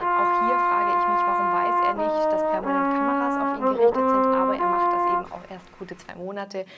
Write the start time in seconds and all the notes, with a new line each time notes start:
0.00 F4
1.96 D#4
2.63 C#4
3.59 C4
3.75 A#3
3.93 C4
4.58 F4